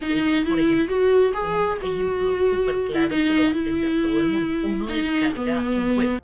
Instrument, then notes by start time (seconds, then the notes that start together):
viola
0.01 D#4
0.45 E4
0.87 F#4
1.33 G#4
1.81 F#4
2.93 E4
3.10 D#4
3.52 E4
4.88 D#4
5.36 B3